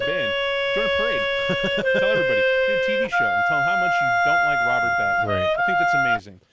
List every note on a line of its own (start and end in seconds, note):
0.00 1.82 C#5
1.82 3.06 C5
3.11 5.26 F5
5.26 5.56 D#5
5.56 6.17 F5